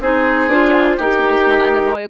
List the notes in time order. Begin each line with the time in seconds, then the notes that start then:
0.00 C4 D#4 G#4 C5
0.47 D4 F4
0.96 D#4 G4 A#4